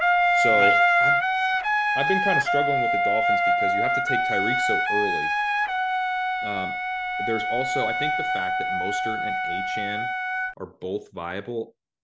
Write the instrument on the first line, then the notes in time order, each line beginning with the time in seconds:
trumpet
0.00 F5
1.21 F#5
1.63 G#5
2.45 F5
4.06 F#5
4.86 G#5
5.67 F#5